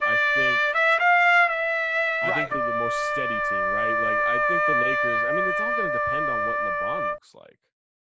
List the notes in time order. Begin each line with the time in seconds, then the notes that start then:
0.00 D5
0.74 E5
0.99 F5
1.48 E5
2.50 D5